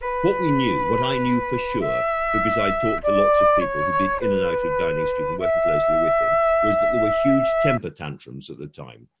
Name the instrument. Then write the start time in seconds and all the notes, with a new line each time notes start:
flute
0.01 B4
1.81 E5
3.03 D5
3.59 C#5
4.20 B4
5.38 E5